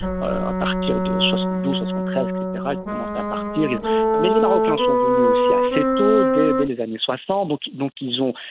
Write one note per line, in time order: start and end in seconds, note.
0.01 2.85 F#3
2.85 3.80 G#3
3.82 4.76 A3
4.76 5.70 B3
5.70 6.65 C4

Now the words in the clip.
euh, à partir de 72, 73, etc. qui commençait à partir. Mais les Marocains sont venus aussi assez tôt, dès, les années 60, donc, ils, ont,